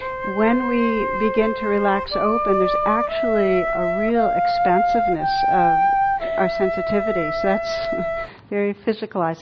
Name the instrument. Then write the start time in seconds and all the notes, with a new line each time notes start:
flute
0.00 C5
2.10 D5
3.08 E5
4.12 F5
5.17 G5
6.19 E5